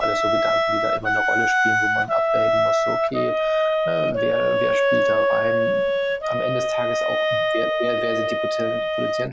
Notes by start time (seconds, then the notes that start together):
0.00 E5
1.03 F#5
2.07 E5
3.12 D#5
4.14 C#5
6.21 D#5